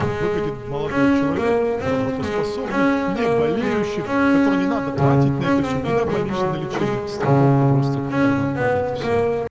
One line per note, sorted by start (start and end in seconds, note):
0.00 0.89 G#3
0.90 1.35 C#4
1.37 1.80 A#3
1.80 2.22 C4
2.22 2.67 G#3
2.70 3.15 C#4
3.15 3.60 A#3
3.61 4.06 G#3
4.06 4.96 C#4
4.97 5.42 C#3
5.43 5.62 C#4
5.62 5.84 C4
5.84 6.06 A#3
6.09 6.29 G#3
6.29 6.74 F#3
6.77 7.22 G#3
7.24 8.10 C#3
8.10 8.55 C#4
8.55 9.00 B3
9.02 9.47 A#3